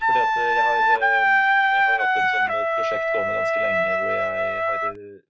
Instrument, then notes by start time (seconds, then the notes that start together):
trumpet
0.00 A5
1.00 G5
1.99 F#5
2.48 E5